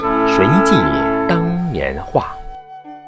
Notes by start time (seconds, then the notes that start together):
0.00 A2 C#4 E4 A4